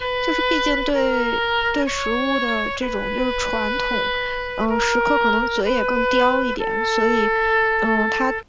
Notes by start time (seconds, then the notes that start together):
0.00 B4
0.94 A#4
1.85 C#5
2.80 B4
4.69 A#4
5.64 B4
6.59 A4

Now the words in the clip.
就是毕竟对对食物的这种就是传统，嗯，食客可能嘴也更刁一点，所以，嗯，他。